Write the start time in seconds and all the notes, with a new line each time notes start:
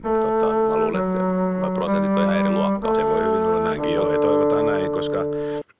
0.03 A3
0.92 F#3
1.85 G3
2.81 A3
3.76 D3